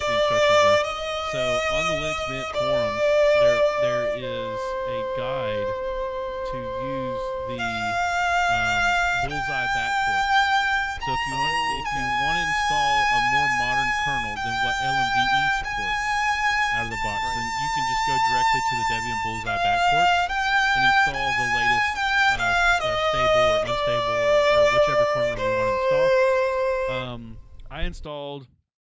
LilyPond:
\new Staff \with { instrumentName = "violin" } { \time 4/4 \tempo 4 = 71 d''4 dis''2 d''4~ | d''4 c''2.~ | c''4 f''2 g''4~ | g''4 ais''4 gis''2~ |
gis''4 g''4. gis''4. | a''2. f''4 | g''4 gis''4 g''8 f''8 dis''4 | d''2 c''2 | }